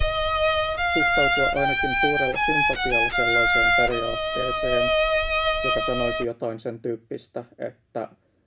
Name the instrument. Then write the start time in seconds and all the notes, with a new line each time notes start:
violin
0.00 D#5
0.77 F5
1.55 G5
2.35 G#5
2.75 F#5
2.91 G#5
3.11 F5
3.90 D#5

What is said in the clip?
suhtautua ainakin suurella sympatialla sellaiseen periaatteeseen, joka sanoisi jotain sen tyyppistä, että